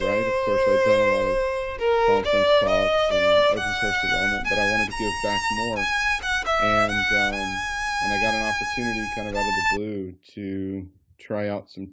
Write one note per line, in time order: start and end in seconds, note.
0.00 1.77 C5
1.78 2.23 A#4
2.24 2.67 D5
2.67 3.10 D#5
3.10 3.55 D5
3.56 4.44 F#5
4.44 4.88 G#5
4.91 5.76 A#5
5.76 6.20 G#5
6.22 6.44 F#5
6.45 6.88 E5
6.88 7.32 F#5
7.32 9.32 G#5
9.34 9.77 A5